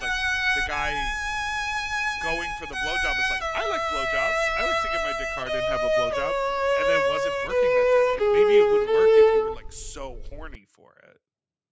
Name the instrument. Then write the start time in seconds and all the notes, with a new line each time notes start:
violin
0.00 F#5
0.70 G#5
2.72 F#5
3.40 E5
5.46 D#5
6.12 C#5
7.49 B4
8.18 G#4
8.86 A4